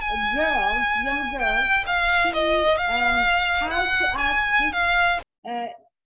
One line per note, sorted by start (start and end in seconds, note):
0.00 1.38 G#5
1.38 1.84 G5
1.86 2.32 F5
2.33 2.77 D#5
2.77 3.69 F5
3.70 4.16 F#5
4.17 4.72 G#5
4.72 5.18 F5